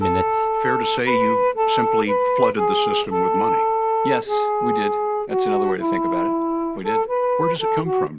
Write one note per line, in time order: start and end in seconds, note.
0.00 1.01 A4
1.04 1.54 B4
1.54 2.05 A4
2.06 2.54 B4
2.54 3.05 G#4
3.09 4.24 A4
4.24 5.26 G#4
5.26 5.76 F#4
5.76 6.78 E4
6.83 7.06 A4
7.06 7.57 B4
7.59 7.82 A4
7.82 8.07 F#4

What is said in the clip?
Minutes. Fair to say you simply flooded the system with money. Yes, we did. That's another way to think about it. We did. Where does it come from?